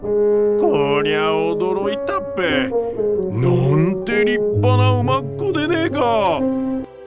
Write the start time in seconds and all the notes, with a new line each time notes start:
0.01 G#3
1.81 C#4
2.50 C4
2.70 A#3
2.96 G#3
3.16 F#3
3.41 F3
3.62 F#3
4.10 G#3
4.53 G#2
5.02 C#3
5.90 C#4
6.37 C4